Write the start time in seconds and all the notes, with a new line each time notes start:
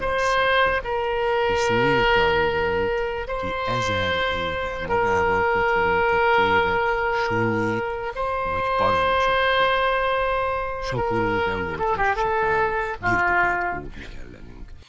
0.00 C5
0.84 A#4
3.27 C5
4.88 A#4
8.15 C5
10.96 A#4
11.78 A4
11.97 G4
12.15 A4
13.02 F4